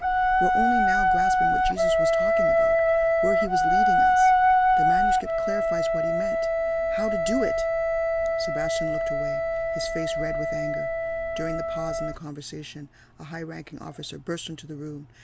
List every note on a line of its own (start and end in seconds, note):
0.00 1.74 F#5
1.75 3.46 E5
3.46 5.19 F#5
5.19 12.15 E5